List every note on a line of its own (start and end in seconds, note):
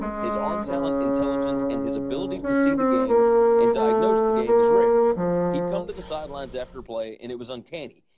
0.00 0.65 G#3
0.65 2.37 C#3
2.42 2.76 C#4
2.76 3.07 C4
3.07 3.75 A#3
3.75 4.44 A3
4.45 5.14 A#3
5.15 5.84 F3